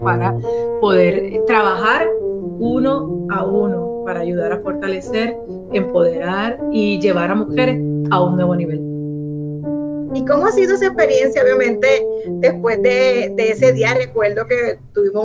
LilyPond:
\new Staff \with { instrumentName = "tuba" } { \time 4/4 \tempo 4 = 137 ais,4 ais4 a8 g8 a4 | ais8 a8 g8 f8 dis4 f4 | ais2 gis8 d'8 cis'8 b8 | ais8 fis8 b4 cis'4 d'4~ |
d'4 d2.~ | d2 d'4 c'4 | b4 a4 gis4 a4 | f4 g2 c4 | }